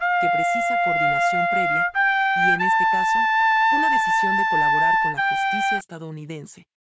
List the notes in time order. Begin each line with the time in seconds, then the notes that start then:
0.00 F5
1.94 G5
2.58 A5
5.16 G5